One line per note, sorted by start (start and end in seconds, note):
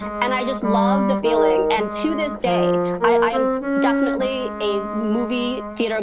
0.00 0.60 G#3
0.62 1.22 G3
1.22 1.77 D#3
1.77 2.37 G#3
2.44 2.99 F3
2.99 3.29 A#3
3.32 3.60 C4
3.60 4.18 C#4
4.18 5.98 G#3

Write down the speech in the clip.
And I just love the feeling. And to this day, I, I am definitely a movie theater